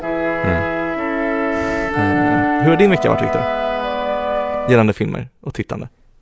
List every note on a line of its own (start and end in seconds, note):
0.00 0.94 E3
0.00 1.88 E4
0.00 0.97 G#4
0.00 1.90 E5
0.94 1.90 C#4
0.94 2.88 A4
1.88 2.84 D4
1.88 2.87 D4
1.88 2.87 F#5
2.87 4.77 G#3
2.87 4.77 B3
2.87 4.77 B4
2.87 3.82 E5
3.83 4.77 D5